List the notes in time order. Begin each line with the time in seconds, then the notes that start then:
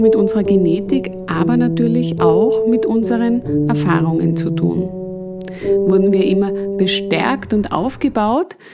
0.00 A3
0.44 G3
0.88 F#3
1.31 E3
2.17 A3
3.01 F#3
3.45 D3
3.87 E3
4.74 F#3
5.63 G3